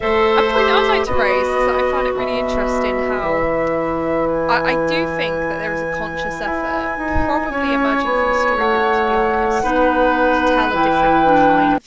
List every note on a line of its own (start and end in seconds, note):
0.00 1.06 A3
0.00 0.54 A4
0.00 1.06 C5
0.00 1.05 E5
0.55 1.08 G4
1.05 2.13 B3
1.05 3.21 F#4
1.05 7.49 B4
1.05 2.12 D#5
2.14 3.21 B2
2.14 4.28 E5
3.21 6.43 E3
3.21 9.63 E4
4.28 8.57 G#5
6.45 6.97 E4
6.97 7.50 D#4
7.50 8.03 C#4
7.50 9.62 C#5
8.04 8.57 B3
8.57 9.63 A3
8.57 10.71 F#5
9.62 10.71 B3
9.62 10.70 D#4
9.62 11.77 B4
10.73 11.78 E3
10.73 11.25 E4
10.73 11.78 G5
11.25 11.78 D4